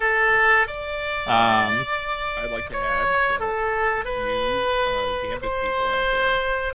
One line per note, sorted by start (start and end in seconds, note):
0.00 0.67 A4
0.67 2.69 D5
2.72 3.39 C#5
3.39 4.04 A4
4.04 5.39 B4
5.41 6.73 C5